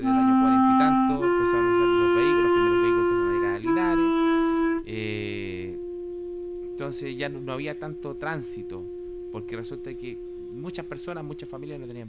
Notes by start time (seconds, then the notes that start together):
0.00 C4
1.18 F4
3.63 E4
4.79 F4